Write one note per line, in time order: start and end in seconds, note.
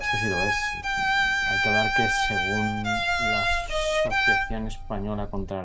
0.00 0.82 G#5
0.82 2.84 G5
2.84 3.66 F5
3.69 4.09 D#5
4.09 4.51 G5